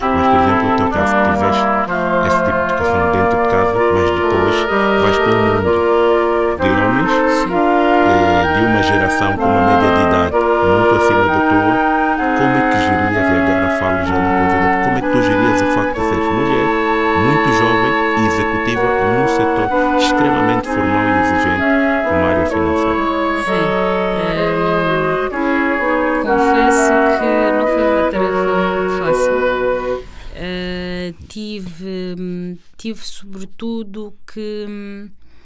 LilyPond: <<
  \new Staff \with { instrumentName = "flute" } { \time 4/4 \tempo 4 = 64 g'8 a'8 ais'4 c''4 d''4~ | d''4 dis''4 d''4 c''4 | f''4 g''4 f''8 dis''8 d''4 | g''4 fis''4 e''4 fis''4 |
gis''4 a''2. | fis''2 gis''4 e''4 | cis''4 dis''2 cis''4 | fis''8 e''8 dis''4 cis''4 b'4 | }
  \new Staff \with { instrumentName = "oboe" } { \time 4/4 e'4 d'8 e'8 f'2 | ais'2. g'8 a'8 | ais'2 c''4 ais'4~ | ais'4 gis'2 a'4 |
b'4 cis''2.~ | cis''4 b'8 a'8 gis'2 | cis''2 c''4 gis'4 | fis'4. b'8 ais'4 b'4 | }
  \new Staff \with { instrumentName = "clarinet" } { \time 4/4 c'4 ais4 a4 ais4 | f'4 g'4 f'4 dis'4 | f'4 dis'4 c'4 f'4 | dis'2 cis'2 |
d'4 e'2. | fis'8 e'8 d'4 dis'4 cis'8 dis'8 | e'4 a'4 gis'8 fis'8 e'8 dis'8 | cis'4 dis'8 e'8 fis'2 | }
  \new Staff \with { instrumentName = "bassoon" } { \time 4/4 c4 g4 f4 ais4~ | ais8 a8 g8 a8 ais4 c'4 | d'4 dis'4 a4 ais4 | dis'4 c'4 cis'4 fis4 |
b4 a2. | ais4 b4 c'4 cis'8 b8 | a8 gis8 fis4 gis4 cis'8 b8 | ais4 b4 fis4 b,4 | }
>>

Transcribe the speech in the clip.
Mas, por exemplo, o teu caso, que tiveste esse tipo de educação dentro de casa, mas depois vais para um mundo de homens, Sim. eh, de uma geração com uma média de idade muito acima da tua, como é que gerias, e agora falo já na tua vida, como é que tu gerias o facto de seres mulher, muito jovem e executiva num setor extremamente formal e exigente como a área financeira? Sim. Hum, confesso que não foi uma tarefa muito fácil. Eh, tive, hum, tive sobretudo que hum,